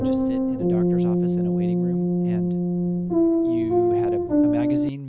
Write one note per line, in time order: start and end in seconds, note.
0.00 0.59 C4
0.59 3.10 F3
3.10 3.69 E4
3.69 4.29 F4
4.29 4.88 D4